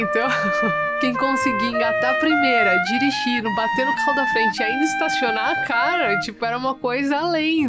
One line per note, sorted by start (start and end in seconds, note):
0.00 1.14 D5
1.14 1.71 C5
1.72 2.29 D#5
2.29 2.85 F5
2.85 3.11 G5
3.11 3.40 G#5
3.44 3.96 A#5
3.96 4.54 A5
4.57 5.70 G5
5.70 6.27 F5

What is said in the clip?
então. Quem conseguia engatar a primeira, dirigir, não bater no carro da frente e ainda estacionar, cara, tipo, era uma coisa além,